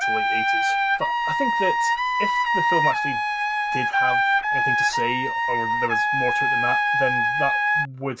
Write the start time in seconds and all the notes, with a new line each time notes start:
0.00 G5
1.00 A#5
1.97 B5
2.45 A#5
2.92 G#5
3.92 G5
4.42 G#5
4.92 A#5
5.89 G#5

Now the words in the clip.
to late 80s. But I think that if the film actually did have anything to say, or there was more to it than that, then that would